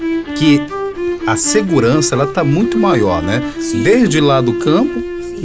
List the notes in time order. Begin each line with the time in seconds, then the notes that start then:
0.00 E4
0.25 D4
0.69 G4
0.96 F4
1.20 E4
1.43 D4
1.67 E4
1.92 F4
2.11 G4
2.36 E4
2.60 F4
3.06 D4
3.54 E4
4.03 F4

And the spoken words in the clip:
que a segurança ela está muito maior, né? Sim. Desde lá do campo, Sim.